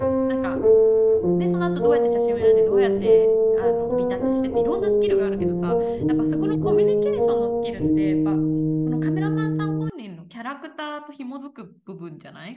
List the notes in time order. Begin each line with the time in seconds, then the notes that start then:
0.00 C4
0.61 A3
1.22 F3
1.79 A#3
2.40 A3
2.69 G3
3.04 A3
3.61 A#3
3.89 B3
4.20 C4
4.52 A#3
4.80 G#3
5.08 G3
5.39 F3
5.68 A#3
6.00 D#3
6.62 G#3
7.17 A#3
7.80 D#3